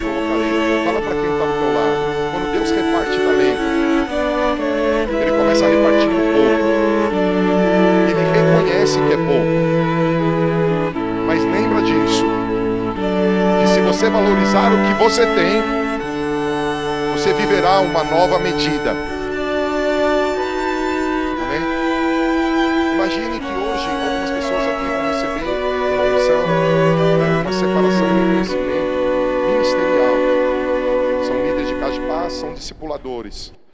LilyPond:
<<
  \new Staff \with { instrumentName = "violin" } { \time 4/4 \tempo 4 = 59 cis''4 fis''2.~ | fis''4 e''8 d''8 cis''4 d''4 | cis''8 b'2~ b'16 a'4~ a'16~ | a'8. d''4 e''2 fis''16~ |
fis''2. a''4~ | a''4 g''2 fis''4 | e''4 d''4 cis''8 d''16 e''16 cis''4 | b'1 | }
  \new Staff \with { instrumentName = "violin" } { \time 4/4 a'1 | d''8 cis''8 b'4 a'2~ | a'2 gis'8. e'4~ e'16~ | e'8. a'4 b'4 a'4~ a'16~ |
a'2. d''4 | b'2. cis''4~ | cis''4 b'2 ais'4 | fis'1 | }
  \new Staff \with { instrumentName = "viola" } { \time 4/4 e'4 d'4. e'8 fis'8 e'8 | d'4 e'2 d'8 e'8 | fis'4 e'4. d'16 cis'4~ cis'16~ | cis'8. d'2 cis'4 d'16~ |
d'2~ d'8. fis'4~ fis'16~ | fis'4 e'2 cis'4~ | cis'4 fis'4 g'4 fis'8 e'8 | d'1 | }
  \new Staff \with { instrumentName = "cello" } { \time 4/4 a4 d2 d'8 cis'8 | b8 a8 gis4 a8 gis8 fis4 | e8 d8 e4.~ e16 a,4~ a,16~ | a,8. fis4 g4 a4 d16~ |
d2~ d8. d'4~ d'16 | dis'4 e'2 ais4~ | ais4 b4 e4 fis4 | b1 | }
>>